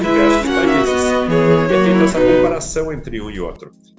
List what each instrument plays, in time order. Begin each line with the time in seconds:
0.00 cello G#3, viola E4, violin B4 E5
0.40 cello A#3, viola C#4, violin F#5
0.46 violin F#4
0.67 violin E5
0.85 cello B3, viola B3, violin D#5
1.27 cello E3, violin G#4 C#5
1.69 cello F#3, viola A#3, violin F#4
1.92 violin E4
2.13 cello B2, viola F#3, violin D#4 B4